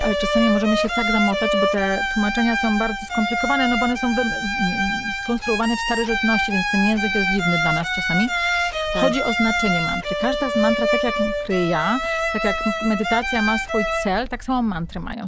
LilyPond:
\new Staff \with { instrumentName = "violin" } { \time 4/4 \tempo 4 = 136 d''4. dis''8 f''4 d''4 | g''2. f''4~ | f''4 g''2.~ | g''16 gis''8 ais''4 g''4 gis''4 g''16~ |
g''8. f''4 fis''4 f''4 dis''16~ | dis''8. f''2 d''4~ d''16~ | d''2 e''2~ | e''4. f''8 g''4 e''4 | }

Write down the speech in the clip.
ale czasami możemy się tak zamotać, bo te tłumaczenia są bardzo skomplikowane, no bo one są wy, skonstruowane w starożytności, więc ten język jest dziwny dla nas czasami. Tak. Chodzi o znaczenie mantry. Każda z mantra, tak jak kryję ja, tak jak medytacja ma swój cel, tak samo mantry mają.